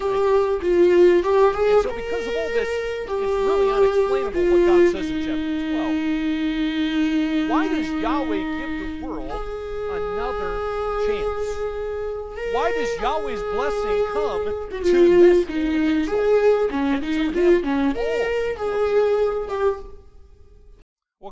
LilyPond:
\new Staff \with { instrumentName = "viola" } { \time 4/4 \tempo 4 = 97 g'4 f'4 g'8 gis'8 ais'4~ | ais'4 g'2 f'4 | dis'1~ | dis'2. gis'4~ |
gis'1 | ais'4 gis'2~ gis'8. fis'16 | f'4 dis'4 gis'4 cis'8 dis'8 | f'8 cis'8 ais'4 gis'4. g'8 | }